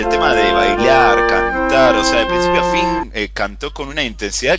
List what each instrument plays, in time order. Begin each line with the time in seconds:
0.00 bassoon A3, clarinet F4, oboe C5, flute F5
0.75 bassoon A#3, oboe D5, flute G5
1.50 bassoon C4, clarinet E4, oboe C5
2.26 bassoon F3, clarinet F4, flute A5
2.67 clarinet E4